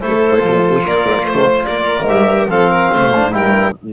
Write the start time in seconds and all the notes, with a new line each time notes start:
0.00 A3 E4 A4 C5
0.39 F3 F4
0.84 A#3 A#4 D5
1.24 A3 C5
1.64 A#3 A#4 D5
2.07 G3 G4 E5
2.47 F3 C4 A4 F5
2.70 A#4
2.92 A3 C5
3.15 D4
3.31 G3 E4 A#4 G5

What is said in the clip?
Вот, поэтому очень хорошо э, э,